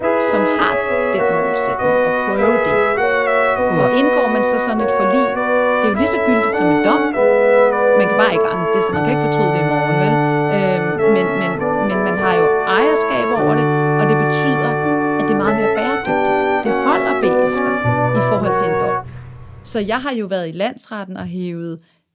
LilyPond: <<
  \new Staff \with { instrumentName = "trumpet" } { \time 4/4 \tempo 4 = 101 e''2. dis''4 | e''4 fis''8 e''8 dis''2 | cis''4 d''4 e''4 fis''4 | e''4 d''4 cis''4 fis''4~ |
fis''2~ fis''8 e''4 d''8~ | d''4. cis''4 d''4.~ | d''2 e''8 fis''8 g''4 | fis''8 e''8 d''2 cis''4 | }
  \new Staff \with { instrumentName = "horn" } { \time 4/4 b'4 cis''2 b'4~ | b'4 cis''4 b'2 | cis''4 b'4 a'2 | b'2 a'2~ |
a'1 | gis'8 a'2.~ a'8~ | a'2. g'4 | fis'2 b'4 ais'4 | }
  \new Staff \with { instrumentName = "trombone" } { \time 4/4 gis'2 fis'2 | gis'4 fis'2.~ | fis'2 e'4 d'8 cis'8 | b2 e'4 d'4~ |
d'2~ d'8 cis'4 d'8 | e'8 fis'4 e'4 fis'4.~ | fis'2 a'4 d'4 | cis'4 b8 cis'8 d'8 e'8 fis'4 | }
  \new Staff \with { instrumentName = "tuba" } { \time 4/4 e'8 dis'8 cis'8 b8 ais4 b4 | ais8 gis8 ais4 b2 | ais4 b4 cis'4 d'4 | gis2 a4 d4~ |
d2~ d8 a4 b8~ | b8 a2 d4.~ | d4 d'4 cis'4 b4 | ais4 b4 b,4 fis4 | }
>>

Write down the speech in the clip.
som har den målsætning, og prøve det. Mm. Og indgår man så sådan et forlig, det er jo lige så gyldigt som en dom, man kan bare ikke anke det, så man kan ikke fortryde det i morgen, vel? Øhm, men, men, men man har jo ejerskab over det, og det betyder, at det er meget mere bæredygtigt. Det holder bagefter i forhold til en dom. Så jeg har jo været i landsretten og hævet